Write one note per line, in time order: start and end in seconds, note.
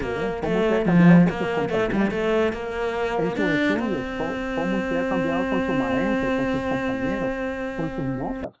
0.01 0.43 A#3
0.44 0.85 A3
0.85 1.28 F3
1.29 1.69 A#3
1.69 1.90 A3
1.92 2.10 G3
2.10 2.52 A3
2.52 3.36 A#3
3.36 3.78 D4
3.79 8.43 C4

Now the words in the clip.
de él. ¿Cómo usted ha cambiado con sus compañeros? En sus estudios, ¿cómo usted ha cambiado con su maestro, con sus compañeros, con sus notas,